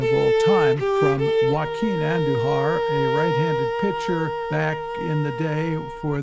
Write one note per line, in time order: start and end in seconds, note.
0.00 0.77 A4
0.79 1.17 G4
1.18 1.56 A4
1.56 6.17 A#4